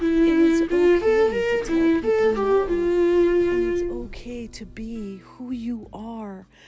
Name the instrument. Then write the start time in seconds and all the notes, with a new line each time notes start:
viola
0.00 E4
0.70 F4
1.01 A4
1.31 A#4
1.68 E4
2.03 A4
2.35 G4
2.67 F4